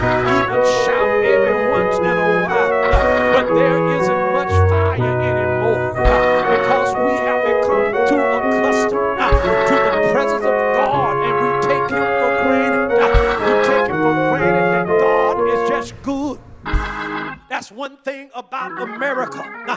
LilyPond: <<
  \new Staff \with { instrumentName = "trumpet" } { \time 4/4 \tempo 4 = 121 b'8 cis''8 dis''2. | gis''4 fis''8 e''8 dis''4 cis''4~ | cis''2 b'2 | dis''4 fis''4 dis''4. e''8 |
fis''8 e''8 dis''4 cis''4 e''4 | dis''8 cis''8 dis''4 cis''2 | f''2 fis''4 gis''4 | fis''4 f''4 dis''4 cis''4 | }
  \new Staff \with { instrumentName = "horn" } { \time 4/4 fis'4 b'4. cis''8 b'4~ | b'4 cis''4. b'4.~ | b'4 ais'4 fis'2 | b'4 cis''4 b'2 |
cis''4 gis'4. cis''4.~ | cis''4 c''4 gis'2 | cis''2. c''4 | ais'8 c''8 cis''4 c''4 ais'4 | }
  \new Staff \with { instrumentName = "trombone" } { \time 4/4 dis'8 e'8 fis'4 gis'8 ais'8 gis'4~ | gis'4 fis'2 gis'4 | fis'4. e'8 dis'2 | fis'2. gis'4 |
fis'2 e'8 fis'16 gis'16 a'4 | dis'8 e'8 fis'4 f'2 | gis'2 ais'4 dis'8 f'8 | fis'4 gis'4 f'2 | }
  \new Staff \with { instrumentName = "tuba" } { \time 4/4 b,4 b8 ais8 gis8 g8 gis8 fis8 | f4 ais4 b4 e4 | fis4 fis,4 b,2 | b4 ais4 b4 ais8 gis8 |
ais4 c'4 cis'4 fis4 | gis2 cis2 | cis'4 c'4 ais4 gis4 | dis4 f4 a4 ais4 | }
>>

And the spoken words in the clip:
even shout every once in a while, but there isn't much fire anymore because we have become too accustomed to the presence of God and we take Him for granted. We take Him for granted that God is just good. That's one thing about America.